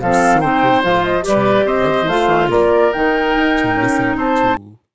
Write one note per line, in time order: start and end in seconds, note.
0.00 0.42 F3
0.00 0.42 C4
0.00 0.40 A4
0.00 0.40 F5
0.40 0.83 C4
0.40 0.82 D#4
0.40 1.24 C5
0.40 0.82 G5
0.82 1.25 F3
0.82 1.22 F4
0.82 1.04 F5
1.04 1.25 D#5
1.22 1.65 G3
1.22 2.05 G4
1.22 1.65 B4
1.22 1.67 D5
1.65 2.06 C4
1.65 2.49 C5
1.65 2.08 D#5
2.06 2.48 A3
2.06 2.93 F4
2.06 2.50 F5
2.49 2.91 A#3
2.49 4.16 A#4
2.49 2.92 D5
2.92 3.36 D#3
2.92 4.57 D#4
2.92 4.17 G5
3.36 3.75 D#4
3.75 4.16 C#4
4.16 4.57 C4
4.16 4.57 C5
4.16 4.57 A5